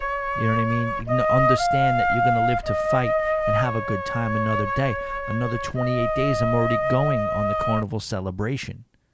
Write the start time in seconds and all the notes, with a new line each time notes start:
0.00 C#5
1.06 D#5
1.57 F5
2.62 D#5
3.64 C#5
5.74 D#5